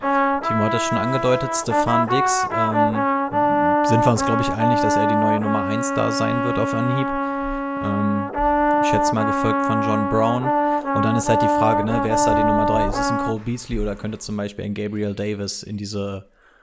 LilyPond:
\new Staff \with { instrumentName = "trombone" } { \time 4/4 \tempo 4 = 144 cis'4 e'2. | d'8 e'8 fis'4 e'8 d'8 cis'4 | d'2 cis'4 d'4~ | d'4 cis'2.~ |
cis'1 | d'2 cis'2~ | cis'4 d'4 cis'4 d'4~ | d'8 cis'8 d'2 cis'4 | }